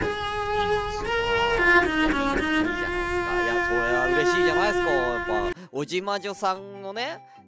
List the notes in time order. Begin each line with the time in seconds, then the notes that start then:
0.02 G#4
1.05 A#4
1.58 F4
1.85 D#4
2.11 C#4
2.38 D#4
2.64 F4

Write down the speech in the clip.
そうなんですよ。ああ、いや、いい、いいじゃないですか。いや、それは嬉しいじゃないですか。やっぱ、おじまじょさんのね、